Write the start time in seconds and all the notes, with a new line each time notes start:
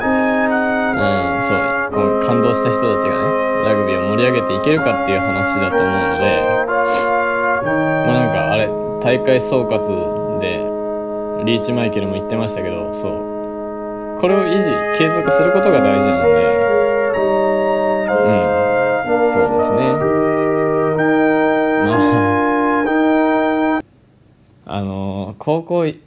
0.00 C4 D#4 G#4 G#5
0.50 F#5
0.93 C#4 F5
1.90 G#3 C4 D#5
4.76 C#4 F5
5.69 A#3 A#4 G5
6.19 D#4 C5
6.67 F4 C#5 F5
7.62 D#3 D#4 G5
8.56 G#3 C5 G#5
14.26 G#4 D#5
15.23 C#4 C#5 F5
15.71 C4
16.20 A#3 A#4
16.65 G#3
17.13 G3 D#4 A#5
18.07 G#3 C5 F5
19.04 A#3 D4 A#4
19.57 D#5
20.00 D#3 G4
20.94 D#4 G5
21.89 D4 F4 G#5
22.85 D#4 G5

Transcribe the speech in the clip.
うんそうこの感動した人たちがねラグビーを盛り上げていけるかっていう話だと思うのでまあなんかあれ大会総括でリーチマイケルも言ってましたけどそうこれを維持継続することが大事なんで。うん。そうですね。まああの高校